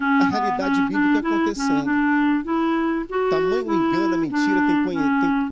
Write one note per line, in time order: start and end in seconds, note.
0.00 0.30 C#4
0.30 0.59 B3
0.59 0.90 C#4
0.90 1.21 D4
1.21 1.52 E4
1.55 1.83 C#4
1.83 2.44 D4
2.44 3.05 E4
3.09 3.64 F#4
3.64 4.25 E4
4.30 4.90 D4
4.90 5.50 C#4